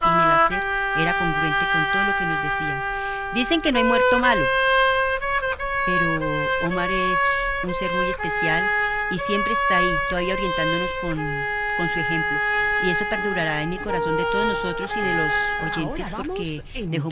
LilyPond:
\new Staff \with { instrumentName = "oboe" } { \time 4/4 \tempo 4 = 121 e'4 g'2.~ | g'2.~ g'8 b'8~ | b'8 c''2 cis''8 c''16 cis''8.~ | cis''8 c''4 cis''2 c''8~ |
c''8 gis'2 cis''4.~ | cis''8 c''2 gis'4.~ | gis'1 | ais'2 gis'2 | }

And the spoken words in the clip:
y en el hacer, era congruente con todo lo que nos decían. Dicen que no hay muerto malo, pero Omar es un ser muy especial y siempre está ahí, todavía orientándonos con con su ejemplo. Y eso perdurará en el corazón de todos nosotros y de los oyentes porque dejó